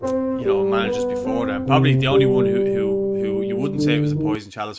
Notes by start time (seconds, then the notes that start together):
0.02 C4
0.43 G3
0.83 B3
1.24 C4
1.66 C3
2.10 G3
3.75 D3
4.15 D#3